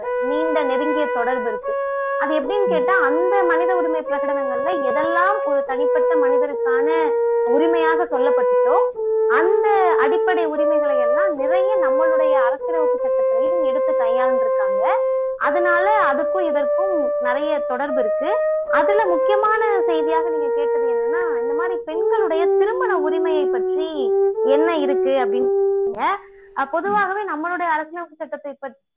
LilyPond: \new Staff \with { instrumentName = "horn" } { \time 4/4 \tempo 4 = 74 b'2 cis''4 b'4~ | b'4 cis''2 b'4 | ais'2 b'4 a'4~ | a'4 d''4 c''4. b'8 |
c''2. d''4~ | d''2 dis''4 d''8 c''8 | ais'2. a'8 g'8 | fis'4. g'8 a'8 fis'8 g'4 | }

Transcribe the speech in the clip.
நீண்ட நெருங்கிய தொடர்பு இருக்கு. அது எப்படின்னு கேட்டா அந்த மனித உரிமை பிரகடனங்கள்ல எதெல்லாம் ஒரு தனிப்பட்ட மனிதருக்கான உரிமையாக சொல்லப்பட்டுச்சோ அந்த அடிப்படை உரிமைகளை எல்லாம் நிறைய நம்மளுடைய அரசியலமைப்பு சட்டத்திலையும் எடுத்து கையாண்டிருக்காங்க. அதனால அதுக்கும் இதற்கும் நிறைய தொடர்பு இருக்கு. அதுல முக்கியமான செய்தியாக நீங்க கேட்டது என்னன்னா இந்த மாதிரி பெண்களுடைய திருமண உரிமையை பற்றி என்ன இருக்கு அப்படின்னு. பொதுவாகவே நம்மளுடைய அரசியலமைப்பு சட்டத்தை பற்-